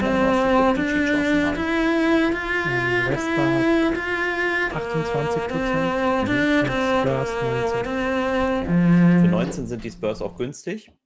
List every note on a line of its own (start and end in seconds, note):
0.00 0.75 C4
0.75 1.54 D4
1.55 2.32 E4
2.32 3.11 F4
3.15 3.94 E4
3.95 4.70 F4
4.70 5.49 A#3
5.49 6.27 C4
6.27 6.66 D4
6.68 7.07 C4
7.07 7.85 A#3
7.85 8.64 C4
8.67 9.46 F3